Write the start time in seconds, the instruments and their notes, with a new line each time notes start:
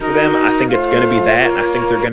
0.00 cello D#4, viola F#4, saxophone A#4, flute D#5
0.67 cello A3, viola F4, saxophone C5, flute F5
1.37 cello A#3, saxophone A#4, flute C#5